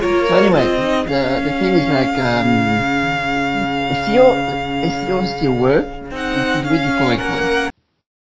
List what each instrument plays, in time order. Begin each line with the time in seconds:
0.00 cello A#3, viola F4, violin A#4 C#5
0.30 viola F#4
0.52 cello C4, viola F4, violin G#4 D#5
0.81 viola D#4
1.07 cello C#4, viola C#4, violin F5
2.14 cello C#3
6.11 cello C4, viola D#4, violin F#5
6.63 cello C#4, viola C#4, violin F5
7.17 cello A#3, violin A#4 F#5